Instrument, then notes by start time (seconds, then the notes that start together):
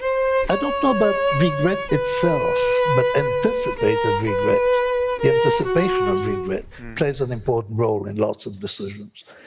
violin
0.00 C5
0.48 C#5
1.88 B4
3.76 A#4
4.26 B4
5.18 A#4
5.64 F#4